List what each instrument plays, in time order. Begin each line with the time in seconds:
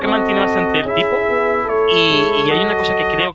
0.00 tuba C4, trombone F#4, horn A4, trumpet D#5
0.83 tuba C#4, trombone E4, horn G#4, trumpet E5
1.29 tuba B3
1.63 tuba A3, horn A4, trumpet C#5
2.09 tuba G#3
2.48 tuba F#3, trombone F#4, trumpet D#5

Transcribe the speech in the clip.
que mantiene bastante el tipo. Y, y, hay una cosa que creo